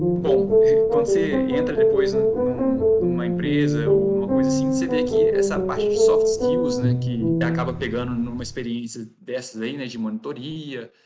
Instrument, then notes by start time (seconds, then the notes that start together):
tuba
0.00 F3
0.25 G3
0.49 A3
0.89 A#3
1.06 G3
1.31 C4
1.49 B3
1.75 A3
1.93 G3
2.12 A3
2.35 B3
2.57 C4
2.79 A3
2.99 F3
3.42 D3
3.85 G3
4.28 C4
4.88 B3
5.11 A3
5.31 G3
5.54 F#3
5.75 G#3
5.95 A3
6.40 B3
6.81 B2
7.20 E3